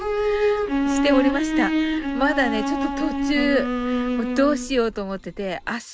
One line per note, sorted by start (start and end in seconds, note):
0.00 0.67 G#4
0.68 1.33 C#4
1.33 2.00 D#4
2.01 3.35 C#4
3.35 4.68 B3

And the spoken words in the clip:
しておりました。まだね、ちょっと途中、もうどうしようと思ってて、明